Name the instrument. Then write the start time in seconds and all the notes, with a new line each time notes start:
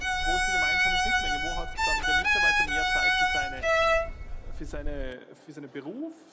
violin
0.00 F#5
1.77 A5
2.03 F#5
2.23 G#5
2.67 F#5
3.62 E5